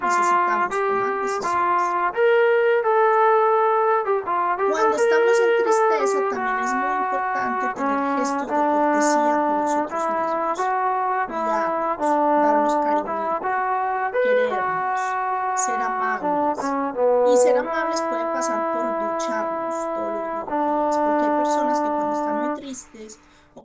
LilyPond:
\new Staff \with { instrumentName = "trombone" } { \time 4/4 \tempo 4 = 85 f'4 g'4 f'4 ais'4 | a'4.~ a'16 g'16 f'8 g'16 a'16 ais'4 | a'8 g'8 fis'2 cis'4 | d'2 e'4 fis'4 |
e'4 d'4. e'8 fis'4 | b'8 fis'2~ fis'8 d'8 cis'8 | b4 e'2.~ | e'4 d'2. | }